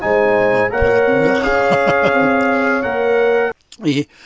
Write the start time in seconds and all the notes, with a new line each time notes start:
0.00 G#3 D#4 C5 G#5
0.70 A#3 A#4 C#5 F#5
1.06 C4
1.42 C#4 G#4 F5
2.12 C4
2.82 A#3 A#4 F#5